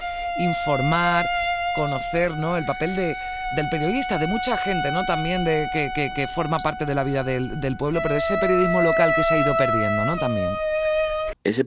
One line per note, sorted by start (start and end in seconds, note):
0.00 2.26 F5
2.29 7.93 F#5
7.93 10.16 E5
10.16 11.30 D#5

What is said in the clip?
informar, conocer ¿no? el papel de, del periodista, de mucha gente, ¿no? También de que, que, forma parte de la vida del, del, pueblo, pero ese periodismo local que se ha ido perdiendo, ¿no? También. Ese